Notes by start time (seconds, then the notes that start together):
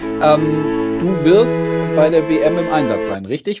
0.00 A2 C#4 E4 A4
1.05 E3 E4 G#4 B4
2.12 A3 A4 C5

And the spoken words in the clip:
Ähm, du wirst bei der WM im Einsatz sein, richtig?